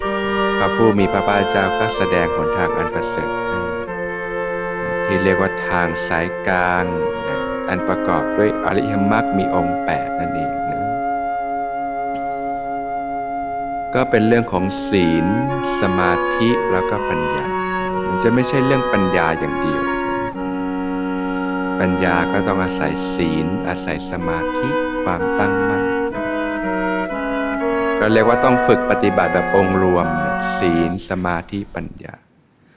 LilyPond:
<<
  \new Staff \with { instrumentName = "flute" } { \time 4/4 \tempo 4 = 62 d''4 f''4 d''4 cis''4 | c''2. cis''4 | dis''4 f''2.~ | f''2. gis''4~ |
gis''4 ais''2 gis''4~ | gis''8 ais''8 fis''2.~ | fis''2. e''4~ | e''4 dis''4 cis''2 | }
  \new Staff \with { instrumentName = "oboe" } { \time 4/4 ais'4 c''4. ais'16 a'16 ais'4 | a'2. ais'4 | gis'1~ | gis'1 |
cis''4. b'8 cis''8 ais'8 dis''4 | cis''4 ais'2.~ | ais'4 b'4 fis'4 b'8 ais'8 | b'8 cis''8 fis'4 gis'4 fis'4 | }
  \new Staff \with { instrumentName = "clarinet" } { \time 4/4 g'4 f'2.~ | f'1 | dis'4 cis'2.~ | cis'2.~ cis'8 dis'8 |
f'4 fis'2. | f'4 cis'2.~ | cis'4 dis'4 cis'4 dis'4 | cis'4 b2 ais4 | }
  \new Staff \with { instrumentName = "bassoon" } { \time 4/4 g4 a4 ais4 ais,4 | f2. ais8 c'8~ | c'4 cis'2 cis4~ | cis2. cis'4~ |
cis'8 b8 ais8 gis8 fis4 b4 | cis'4 fis2.~ | fis4 b4 ais4 gis8 fis8 | gis8 ais8 b4 f4 fis4 | }
>>